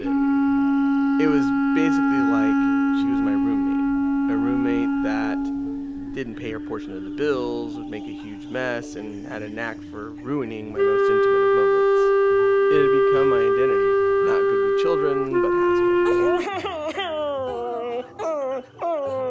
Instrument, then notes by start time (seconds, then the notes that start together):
clarinet
0.00 C#4
6.23 D4
10.75 G4
15.30 F4